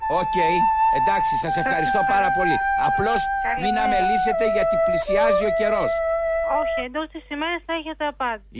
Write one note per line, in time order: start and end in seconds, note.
0.00 1.45 A5
1.45 3.60 G5
3.60 4.31 F#5
4.31 5.03 E5
5.06 5.41 D5
5.41 6.85 E5